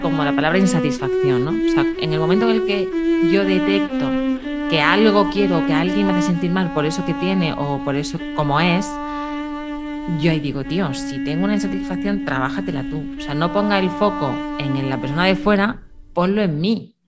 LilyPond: \new Staff \with { instrumentName = "viola" } { \time 4/4 \tempo 4 = 123 cis'4 b4 fis'4 e'4 | fis'2 e'4 d'4 | c'4 d'2 cis'4 | d'4 cis'2.~ |
cis'8. d'2.~ d'16~ | d'4.~ d'16 cis'2~ cis'16~ | cis'2. d'4~ | d'1 | }